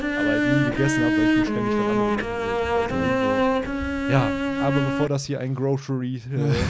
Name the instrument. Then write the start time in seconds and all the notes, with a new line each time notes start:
cello
0.00 D4
0.75 D#4
1.46 G#3
2.20 A#3
2.89 C4
3.65 C#4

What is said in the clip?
aber halt nie gegessen habe, weil ich mir ständig dann andere Sachen geholt habe. Also Ja. irgendwo, ja, aber bevor das hier ein Grocery äh,